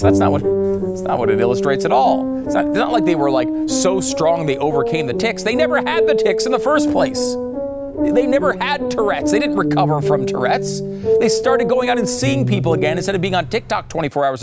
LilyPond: \new Staff \with { instrumentName = "tuba" } { \time 4/4 \tempo 4 = 147 g,4 g4 fis4 g4~ | g4 c'4 d'4 dis'4~ | dis'4 c'4 cis'4. ais8~ | ais8 fis4 b4 a4.~ |
a8 d'8 c'8 b4 cis'4 d'8~ | d'8 fis4 b8 cis'8 d'4 d8~ | d8 g2~ g8 a4 | ais4 b4 b,4 fis4 | }